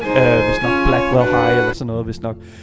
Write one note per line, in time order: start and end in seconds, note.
0.00 0.60 G#3
0.00 0.59 D#4
0.00 0.60 C5
0.00 1.15 G#5
0.59 1.17 C#4
0.59 1.17 F4
0.59 1.17 C#5
1.17 1.73 D4
1.17 1.73 F#4
1.17 1.73 B4
1.17 1.73 F#5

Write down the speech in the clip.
øh, hvis nok Blackwell High, eller sådan noget, hvis nok.